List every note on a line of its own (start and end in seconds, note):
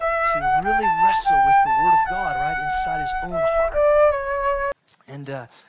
0.00 0.41 E5
0.41 0.61 F#5
0.64 0.81 G5
0.81 1.22 A5
1.24 1.65 G5
1.65 2.05 A5
2.05 3.28 F#5
3.30 3.71 E5
3.73 4.11 D5
4.11 4.72 C#5